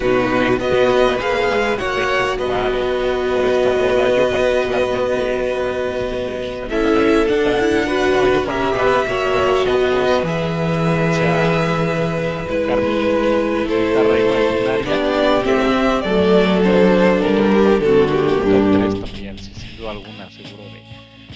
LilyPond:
<<
  \new Staff \with { instrumentName = "violin" } { \time 4/4 \tempo 4 = 101 b'4 dis''4 f''4 fis''4 | dis''1~ | dis''2.~ dis''16 e''8.~ | e''16 fis''2 e''4.~ e''16~ |
e''16 dis''4 e''2~ e''8.~ | e''4 b'2 c''4~ | c''4 d''4 e''4 d''4 | c''4 ais'4 a'8 g'4. | }
  \new Staff \with { instrumentName = "violin" } { \time 4/4 fis'4 b'2 cis''4 | b'1~ | b'2.~ b'16 a'8.~ | a'4~ a'16 b'4 ais'8 b'8 cis''8.~ |
cis''16 b'2.~ b'8.~ | b'2. a'4~ | a'4 g'2 a'4~ | a'4. g'8 fis'4 d'4 | }
  \new Staff \with { instrumentName = "viola" } { \time 4/4 dis'4 fis'4 gis'4 fis'4~ | fis'1~ | fis'2.~ fis'16 e'8.~ | e'16 d'8 e'8 fis'4 g'4 fis'8.~ |
fis'4~ fis'16 gis'2~ gis'8.~ | gis'4 e'2.~ | e'4 d'4 c'4 a4 | d'2 c'8 ais4. | }
  \new Staff \with { instrumentName = "cello" } { \time 4/4 b,4 b4 ais8 gis8 ais4 | b1~ | b2.~ b16 cis'8.~ | cis'16 d'2 cis'8 b8 ais8.~ |
ais16 b4 e2~ e8.~ | e4 gis2 a4~ | a4 b4 c'4 fis4~ | fis4 g4 d4 g,4 | }
>>